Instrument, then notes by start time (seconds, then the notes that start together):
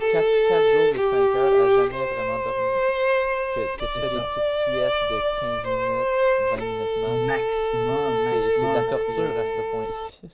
violin
0.00 A4
0.96 G4
1.90 C5
3.78 D5
5.64 C5
6.59 A4